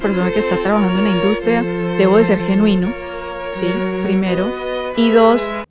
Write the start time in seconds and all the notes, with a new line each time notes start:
0.00 C#4 E4 F4 C5
0.20 A4
0.33 C4
0.70 A#3 A#4 C#5
1.40 F3 A4 C5
2.81 A#3 A#4 C#5
3.54 F#3 F#4
4.23 B3 B4 D#5
4.94 A#3 G#4 E5
5.30 G#3